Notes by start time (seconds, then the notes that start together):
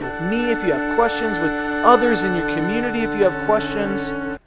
0.00 D4 A4 F#5
2.22 D3
3.29 C#4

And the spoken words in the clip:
with me if you have questions, with others in your community if you have questions,